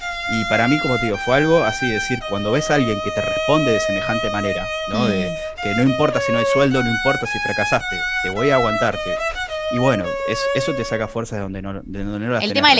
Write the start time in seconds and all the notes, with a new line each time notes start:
0.00 F5
1.13 G5
2.20 D#5
5.57 F5
5.86 D#5
6.12 C#5
6.70 F#5
7.24 G#5
7.79 F#5
8.35 E5
8.92 D#5
9.19 E5
9.34 F#5
9.48 D#5
10.03 C#5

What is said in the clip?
Y para mí, como te digo, fue algo así de decir, cuando ves a alguien que te responde de semejante manera, ¿no? De mm. que no importa si no hay sueldo, no importa si fracasaste, te voy a aguantarte. Y bueno, eso te saca fuerzas de donde no, de donde no El tema del